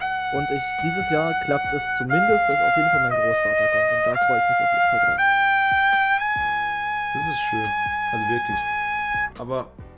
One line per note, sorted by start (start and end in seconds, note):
0.00 2.07 F#5
2.09 3.10 F5
3.10 4.13 D#5
4.14 5.17 F5
5.18 6.19 G5
6.19 9.29 G#5